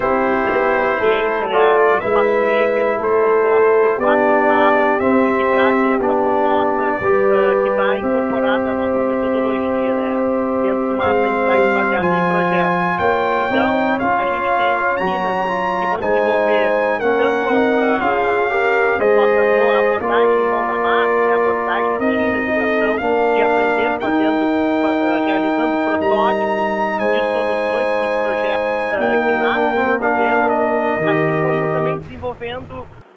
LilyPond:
<<
  \new Staff \with { instrumentName = "trumpet" } { \time 4/4 \tempo 4 = 60 c''4. d''8 e''4 c''4 | d''4 e''4 d''2 | e''2. f''4 | gis''4 g''4 f''4 ais''4 |
gis''4 fis''4 f''4 dis''4 | d''2 dis''4 f''4 | g''2 ais''4 gis''4~ | gis''4 g''4 f''8 dis''4. | }
  \new Staff \with { instrumentName = "horn" } { \time 4/4 g'4 a'4 b'4 a'4 | g'2. b'4 | c''1~ | c''4 cis''2. |
c''4 ais'4 gis'8 ais'8 c''4 | ais'2~ ais'8 a'8 ais'4~ | ais'2. c''4~ | c''4 ais'2. | }
  \new Staff \with { instrumentName = "trombone" } { \time 4/4 e'4. f'8 e'2 | d'4 c'4 d'4 g'4~ | g'2. c'4 | f'4. dis'8 f'4 fis'8 f'8 |
dis'4 cis'8 dis'8 f'8 g'8 gis'4 | f'2 dis'4 d'4 | dis'1~ | dis'4. d'16 c'16 d'4 g'4 | }
  \new Staff \with { instrumentName = "tuba" } { \time 4/4 c'8 b8 a4 gis4 a4 | b4 c'4 b4 g4 | c'2. gis8 g8 | f4 ais8 c'8 cis'4 fis4 |
gis4 ais8 c'8 cis'4 gis4 | ais2 c'4 ais4 | dis'2 g4 gis4~ | gis4 ais2 dis4 | }
>>